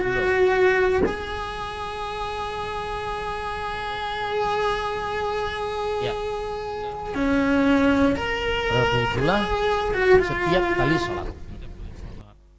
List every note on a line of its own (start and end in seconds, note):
0.00 1.02 F#4
1.05 7.14 G#4
7.14 8.16 C#4
8.16 9.18 A#4
9.18 9.94 G#4
9.94 10.19 F#4
10.19 11.20 F4